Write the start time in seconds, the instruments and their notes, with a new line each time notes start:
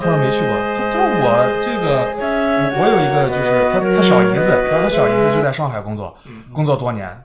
0.00 cello G#3, horn G#4, clarinet C5, flute D#5
2.17 cello C#4, clarinet C#5, flute E5
2.69 cello A#3, horn F#4, flute F#5
3.27 cello B3, clarinet B4, flute D#5
3.80 cello F#3, clarinet A#4, flute C#5
4.35 cello B3, clarinet B4, flute D#5
4.66 cello A#3
4.91 cello G#3, horn G#4, flute E5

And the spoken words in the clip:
他说没去过。他他说我这个我我有一个就是他他小姨子，他说他小姨子就在上海工作，嗯工作多年。